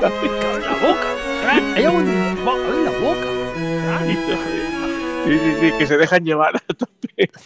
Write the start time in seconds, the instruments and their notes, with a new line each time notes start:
0.00 cello G#3, viola G#4, violin C5 D#5
0.60 cello C#4, violin C#5 E5
0.89 cello B3
1.15 cello A#3, violin F#5
1.22 viola C#4
1.49 cello G#3
1.76 cello F#3, viola F#4, violin B4
2.05 violin A#4 E5
2.36 cello B3, violin B4 D#5
2.94 cello B2
3.53 cello E3, viola E4, violin G#5
4.14 cello E4
4.44 cello D#4
4.71 cello C#4, violin C#5
5.00 cello B3
5.32 cello A3, violin A5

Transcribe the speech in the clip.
la ¡Que abre la boca! ¡Fran! ¿Hay algún. di- ¡Va, ¡Abre la boca! ¡Fran! Sí, sí, sí, que se dejan llevar a tope.